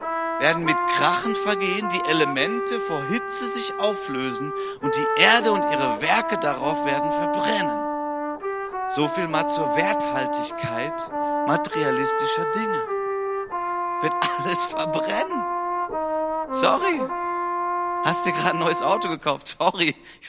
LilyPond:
\new Staff \with { instrumentName = "trombone" } { \time 4/4 \tempo 4 = 100 e'4 f'4 g'4 f'4 | g'1 | a'4 d'4 e'4 d'4~ | d'2 g'8 fis'8 e'8 d'8~ |
d'4. e'4 d'4 a'8~ | a'4. g'4 f'4.~ | f'8 dis'4 f'4 dis'4 c'8 | f'16 c'16 f'2.~ f'8 | }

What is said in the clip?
werden mit Krachen vergehen, die Elemente vor Hitze sich auflösen und die Erde und ihre Werke darauf werden verbrennen. So viel mal zur Werthaltigkeit materialistischer Dinge. Wird alles verbrennen. Sorry, Hast dir gerade ein neues Auto gekauft? Sorry, ich